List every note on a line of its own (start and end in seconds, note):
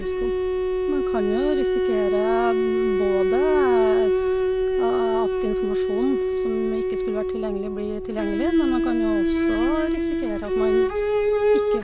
0.00 8.17 F#4
8.17 10.44 E4
10.45 10.89 F#4
10.89 11.80 G#4